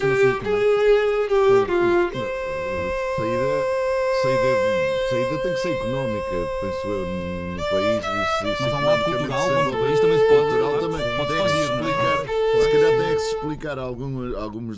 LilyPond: \new Staff \with { instrumentName = "violin" } { \time 4/4 \tempo 4 = 142 g'4 gis'2 g'4 | f'4 c''2.~ | c''1~ | c''1~ |
c''2 d''4 e''4 | d''2 cis''4 a'4~ | a'2 d''2 | cis''4 a'2. | }